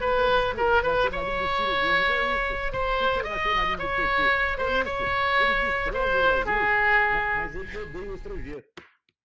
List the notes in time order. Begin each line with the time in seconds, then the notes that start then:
0.00 B4
0.57 A#4
0.83 B4
1.12 C#5
2.72 C5
3.23 D#5
3.79 C#5
4.57 C5
4.85 C#5
5.93 C5
6.45 G#4